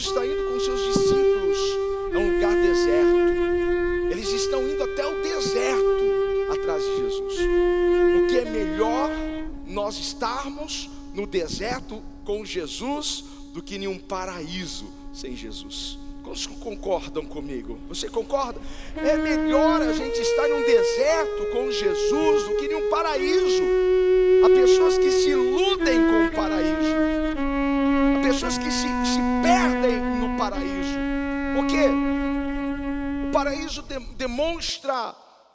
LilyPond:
\new Staff \with { instrumentName = "viola" } { \time 4/4 \tempo 4 = 57 g'2 f'2 | g'2. f'4 | dis'4 cis'2.~ | cis'1~ |
cis'2 dis'4 ais'4 | gis'2 fis'2~ | fis'8 e'8 dis'4 cis'4 b4~ | b4 cis'2. | }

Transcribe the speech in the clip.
está indo com seus discípulos, é um lugar deserto. Eles estão indo até o deserto atrás de Jesus, porque é melhor nós estarmos no deserto com Jesus do que em um paraíso sem Jesus. Quantos concordam comigo? Você concorda? É melhor a gente estar em um deserto com Jesus do que em um paraíso. Há pessoas que se iludem com o paraíso. Há pessoas que se, se perdem no paraíso, porque o paraíso de, demonstra